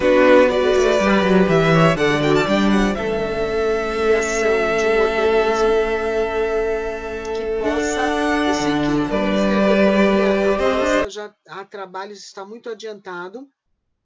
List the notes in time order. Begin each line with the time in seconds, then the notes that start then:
0.00 B3 D4 F#4 B4
0.48 F#4 B4 D5
0.76 A3
0.99 G3 G4
1.22 F#3
1.48 E3 E5
1.72 C#5
1.95 D3 A4 D5 F#5
2.21 F#4 G5
2.35 A5
2.47 G3 D4 G5
2.70 F#5
2.94 A3 C#4 A4 E5
7.63 D4 F#5
8.59 D3
9.10 G3 B4 D5
9.61 G4
10.58 C4 C5 D#5
10.80 D4